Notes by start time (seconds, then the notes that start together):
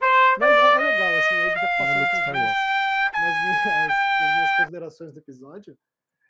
0.01 C5
0.40 D5
0.78 D#5
1.55 F5
2.33 G5
3.12 G#5
3.88 G5